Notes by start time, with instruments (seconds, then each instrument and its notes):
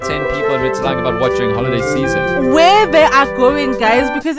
0.00 tuba C4, trombone G4, horn C5, trumpet E5
0.20 tuba B3
0.38 tuba A3, trombone A4
0.58 tuba G3
0.81 tuba F3, trumpet D5
1.21 tuba G3, trombone G4, horn B4
1.59 tuba C3, horn C5, trumpet E5
1.79 tuba D3, trumpet F5
2.00 tuba E3, trumpet G5
2.24 tuba F3
2.41 tuba G3, trumpet D5
2.82 horn B4
3.82 tuba B3, trombone D4, trumpet G5